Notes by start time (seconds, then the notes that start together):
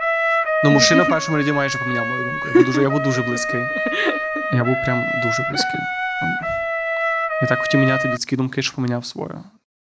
0.00 E5
0.45 D#5
1.09 C#5
2.89 D#5
4.64 E5
5.53 F#5
6.42 E5
7.29 D#5